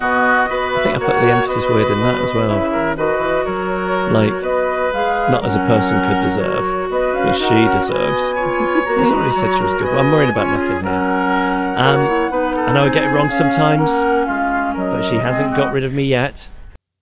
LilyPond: <<
  \new Staff \with { instrumentName = "flute" } { \time 4/4 \tempo 4 = 122 dis''4. e''8 fis''4 dis''4~ | dis''4 e''4 dis''4 cis''4~ | cis''4 dis''4 f''4 fis''4~ | fis''4 cis''4 dis''8 f''8 fis''4 |
gis''2 ais''2 | gis''2 fis''2~ | fis''2 gis''4 f''4 | fis''4 f''4 dis''2 | }
  \new Staff \with { instrumentName = "oboe" } { \time 4/4 fis'4 b'4 cis''4 b'4~ | b'4. ais'8 b'4 ais'4~ | ais'4 b'2 ais'4~ | ais'2 b'4 ais'4 |
dis''4 cis''4. b'8 cis''8 ais'8 | dis''4 cis''8 gis'8 ais'2 | cis''4 b'8 a'8 gis'2 | ais'4 f'4 ais'4 gis'8 fis'8 | }
  \new Staff \with { instrumentName = "clarinet" } { \time 4/4 b4 fis'2.~ | fis'4 e'4 fis'2~ | fis'2 gis'4 cis'4~ | cis'4 fis'2.~ |
fis'4 f'4 fis'2~ | fis'4 f'4 cis'2 | fis'8 e'8 dis'2 cis'4~ | cis'2. c'4 | }
  \new Staff \with { instrumentName = "bassoon" } { \time 4/4 b,4 b4 ais4 b4 | b,4 cis4 dis8 e8 fis4~ | fis4 b4 gis4 fis4~ | fis2 b8 cis'8 dis'8 cis'8 |
b2 ais8 gis8 fis4 | b4 cis'4 fis2 | ais4 b4 c'4 cis'4 | ais4 gis4 fis4 gis4 | }
>>